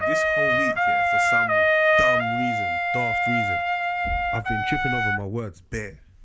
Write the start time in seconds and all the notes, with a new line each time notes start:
0.00 D#5
0.75 F5
1.48 D#5
2.20 F5
4.44 F#5